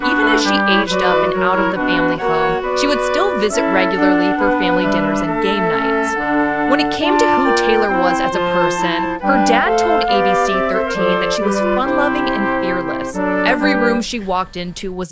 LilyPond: <<
  \new Staff \with { instrumentName = "flute" } { \time 4/4 \tempo 4 = 137 b'4. cis''8 d''4 cis''4 | b'4 fis''4 d''2 | e''4 fis''2 e''4~ | e''2 fis''2 |
a''4 g''2 a''4~ | a''4 g''4 f''2 | e''4 d''2 c''4~ | c''2 d''4 b'4 | }
  \new Staff \with { instrumentName = "oboe" } { \time 4/4 fis'4 g'4 b'4 ais'4 | fis'4 cis''4 b'2 | a'2 b'2 | a'1 |
d''2 c''2~ | c''4 b'4 c''4 d''4~ | d''8 c''4. b'4 g'4~ | g'2 a'4 g'4 | }
  \new Staff \with { instrumentName = "clarinet" } { \time 4/4 d'4. e'8 fis'4. e'8 | d'4 fis'2. | e'4 d'2.~ | d'4 cis'4 d'2 |
f'2 e'4 f'4 | e'4 d'4 a'4 g'4~ | g'8 a'16 ais'16 a'4 g'8 f'8 e'4~ | e'2 d'2 | }
  \new Staff \with { instrumentName = "bassoon" } { \time 4/4 b8 a8 g4 fis8 e8 fis4 | b,4 ais4 b2 | cis'4 d'4 b4 g4 | a2 d2 |
d'4 ais4 c'4 f4~ | f4 g4 a4 b4 | c'4 f4 g4 c4~ | c2 fis4 g4 | }
>>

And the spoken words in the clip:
even as she aged up and out of the family home, she would still visit regularly for family dinners and game nights. When it came to who Taylor was as a person, her dad told ABC 13 that she was fun loving and fearless. Every room she walked into was